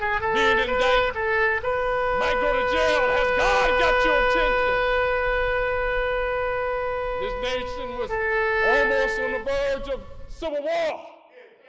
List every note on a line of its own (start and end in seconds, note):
0.00 0.20 G#4
0.20 0.66 A4
0.67 1.13 B4
1.14 1.60 A4
1.63 8.09 B4
8.09 9.47 A4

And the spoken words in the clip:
being indicted, might go to jail. Has God got your attention? This nation was almost on the verge of civil war.